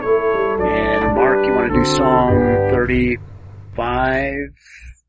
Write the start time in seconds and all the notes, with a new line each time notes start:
0.00 A3 E4 A4 C#5
0.33 G3
0.57 F#3 D4 D5
1.14 G3 G4 B4
1.67 D3 C4 F#4 A4
2.26 G2 B3 D4 G4